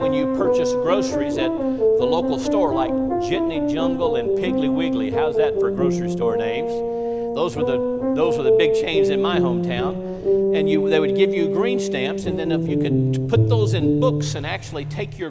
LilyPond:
\new Staff \with { instrumentName = "tuba" } { \time 4/4 \tempo 4 = 135 c'4 b4 c'8 d'8 e'8 c'8 | a8 b8 c'8 d'8 e'8 c'8 f'8 e'8 | d'8 c'8 ais8 g8 c'4. ais8 | a8 g8 f4 ais2~ |
ais4 b4 c'8 ais8 a4 | g4 f4 fis4 g4~ | g2.~ g8 fis8 | e8 d8 c4 a,4 d4 | }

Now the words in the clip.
when you purchased groceries at the local store like Jitney Jungle and Piggly Wiggly. How's that for grocery store names? Those were the, those were the big chains in my hometown. And you, they would give you green stamps, and then if you could put those in books and actually take your